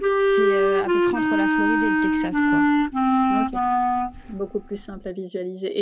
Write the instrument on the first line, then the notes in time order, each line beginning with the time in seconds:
clarinet
0.00 G4
0.85 F4
1.13 D#4
2.31 D4
2.92 C4
3.52 B3